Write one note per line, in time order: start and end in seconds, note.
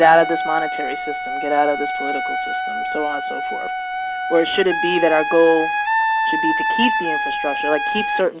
0.00 4.69 F#5
4.69 5.86 G#5
5.86 7.03 A5
7.03 8.21 G#5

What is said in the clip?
out of this monetary system, get out of this political system, so on and so forth? Or should it be that our goal should be to keep the infrastructure, like keep certain